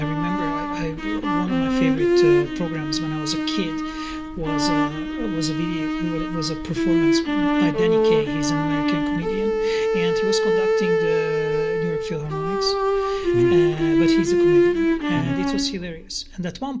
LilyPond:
\new Staff \with { instrumentName = "viola" } { \time 4/4 \tempo 4 = 122 d'2 dis'8 d'8 c'4 | f'4 dis'2.~ | dis'4 d'4 dis'2~ | dis'4.~ dis'16 e'4 d'4 a16~ |
a8. d'2 a'4~ a'16~ | a'1~ | a'4 g'2 f'4 | e'4 f'4 e'8 d'8 cis'4 | }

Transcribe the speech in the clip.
remember I, I, one of my favorite uh, programs when I was a kid was a was a video was a performance by Danny Kaye. He's an American comedian, and he was conducting the New York Philharmonics. Mm. Uh, but he's a comedian, and mm. it was hilarious. And at one